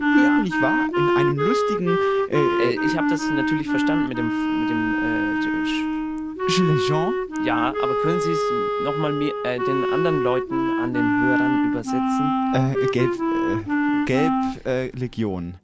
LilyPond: \new Staff \with { instrumentName = "clarinet" } { \time 4/4 \tempo 4 = 132 d'4 dis'4 f'4 gis'4 | g'4 f'4 dis'8 d'8 dis'4 | d'4 dis'2.~ | dis'2 fis'2 |
dis'4 gis'2.~ | gis'4 fis'2 e'4 | d'2 c'2 | g'8 f'8 e'4 d'4 c'4 | }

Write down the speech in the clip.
würden, Ja. nicht wahr? In einem lustigen äh, äh, ich habe das natürlich verstanden mit dem mit dem äh, Jaunes. ja, aber können Sie es nochmal äh, den anderen Leuten an den Hörern übersetzen? Äh, Gelb, äh, Gelb äh, Legion.